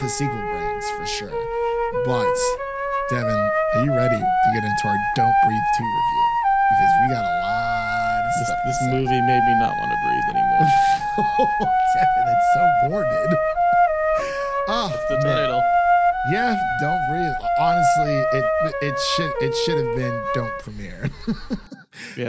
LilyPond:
\new Staff \with { instrumentName = "flute" } { \time 4/4 \tempo 4 = 93 gis'2 ais'4 b'4 | cis''4 dis''4 e''8 fis''8 gis''4 | g''8 gis''8 ais''4 g''4 f''4~ | f''2 g''4 gis''4 |
g''4 gis''4 fis''4 f''4 | dis''4 f''8 dis''8 cis''4 dis''4 | f''4 fis''2 f''4 | dis''4 cis''4 ais'4 cis''4 | }